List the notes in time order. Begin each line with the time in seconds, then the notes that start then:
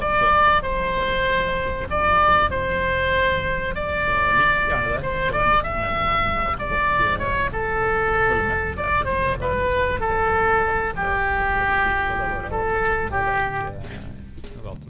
0.00 D5
0.62 C5
1.89 D5
2.50 C5
3.74 D5
5.02 C5
5.32 D5
5.63 E5
6.59 D5
7.18 C#5
7.52 A4
8.76 D5
9.05 C5
9.40 B4
9.99 A4
10.95 G4
12.50 A4
13.10 G4